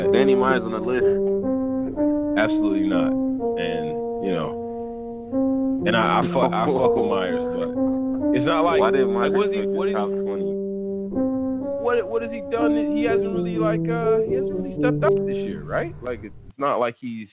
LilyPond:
\new Staff \with { instrumentName = "tuba" } { \time 4/4 \tempo 4 = 124 g4 fis4 g4 c'4 | d'4 dis'4 c'4 ais4~ | ais2. c'4 | f2 ais4 b4 |
c'4 d'4 g2~ | g2. c'4 | cis'2 d'4 g8 f8 | e4 a8 g8 fis8 d8 g4 | }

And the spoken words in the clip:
Is Danny Myers on the list? Absolutely not. And you know, and I, I fuck I fuck with Myers, but it's not like Why didn't Myers like what is he make the what is top he, twenty? What what has he done? He hasn't really like uh he hasn't really stepped up this year, right? Like it's, it's not like he's.